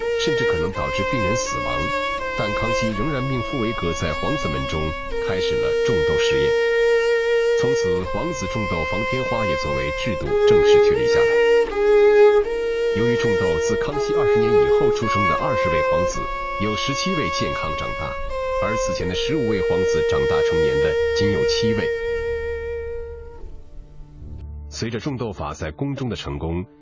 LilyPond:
\new Staff \with { instrumentName = "viola" } { \time 4/4 \tempo 4 = 82 ais'4 c''4 cis''4 c''4 | cis''2. ais'4~ | ais'2. c''4~ | c''2 gis'4 ais'4 |
gis'4 ais'2 gis'4~ | gis'8 cis''8 c''4 cis''2~ | cis''4 c''4 ais'2~ | ais'1 | }